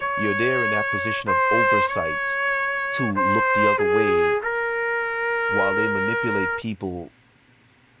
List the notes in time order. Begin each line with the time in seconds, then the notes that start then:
0.00 C#5
1.27 C5
1.87 C#5
3.15 C5
3.78 G#4
4.42 A#4